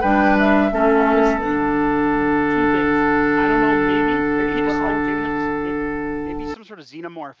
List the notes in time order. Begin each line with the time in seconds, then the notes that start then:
0.00 G3 D4 B4 G5
0.38 E5
0.71 A3 C#4 A4
1.39 D3 D4 F#5